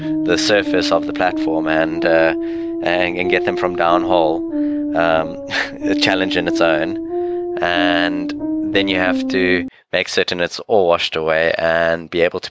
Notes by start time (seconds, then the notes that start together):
0.00 D#4
0.62 D4
1.28 D#4
1.90 E4
3.22 F4
3.88 E4
4.50 D4
5.15 C#4
5.80 D4
6.44 E4
7.09 F4
7.73 D4
8.39 D#4
8.72 D4
9.04 C4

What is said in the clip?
the surface of the platform and uh, and, and, get them from downhole. Um, a challenge in its own, and then you have to make certain it's all washed away and be able to